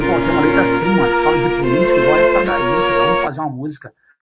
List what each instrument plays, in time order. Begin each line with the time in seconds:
0.00 cello A#2, viola C#4, violin F4 A#4
0.81 cello A#3, viola F4, violin A#4
1.62 cello A3, violin C5
2.46 cello A#3, violin A#4 C#5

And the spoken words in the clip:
Ele falou, tem uma letra assim, mano, que fala de política, igual essa daí, tá ligado? Vamos fazer uma música.